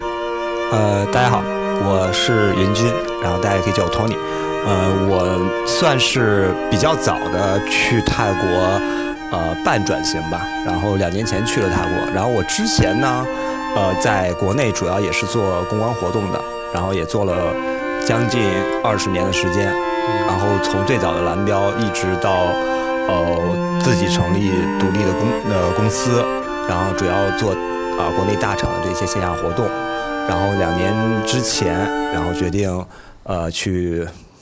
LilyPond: <<
  \new Staff \with { instrumentName = "violin" } { \time 4/4 \tempo 4 = 59 d''4 dis''4 f''8 dis''8 d''4 | dis''4 d''4 dis''4 gis''4~ | gis''4 g''2 gis''4 | g''4 a''4 ais''2~ |
ais''4 g''2 a''4~ | a''4 g''2 a''4 | ais''2 a''8 g''8 a''4~ | a''4 g''2 fis''4 | }
  \new Staff \with { instrumentName = "saxophone" } { \time 4/4 ais'2 c''4 ais'4~ | ais'2 g'4 gis'4 | ais'1~ | ais'4 c''4 d''2~ |
d''4 c''2. | d''2 c''2 | ais'8 c''8 d''2 a'4 | d''2 cis''4 a'4 | }
  \new Staff \with { instrumentName = "clarinet" } { \time 4/4 f'4 g'4 f'2 | g'4 f'4 dis'2 | f'4 dis'2 f'4 | dis'2 f'2~ |
f'4 e'8 f'8 g'8 e'8 f'4~ | f'2 e'4 f'4 | d'4 g'4 f'2~ | f'4 e'8 d'8 e'4 d'4 | }
  \new Staff \with { instrumentName = "cello" } { \time 4/4 ais4 g4 a4 ais4 | dis4 ais4 c'2 | d'4 dis'2 d'4 | dis'4 c'4 ais2~ |
ais4 c'8 d'8 e'8 c'8 f'8 e'8 | d'8 c'8 ais4 c'4 f4 | g8 a8 ais8 c'8 d'4 c'4 | ais2 a4 d'4 | }
>>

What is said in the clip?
呃，大家好，我是袁军，然后大家也可以叫我 Tony。呃，我算是比较早的去泰国，呃，半转型吧。然后两年前去了泰国，然后我之前呢，呃，在国内主要也是做公关活动的，然后也做了将近二十年的时间。嗯。然后从最早的蓝标一直到。呃，自己成立独立的公呃公司，然后主要做啊国内大厂的这些线下活动，然后两年之前，然后决定呃去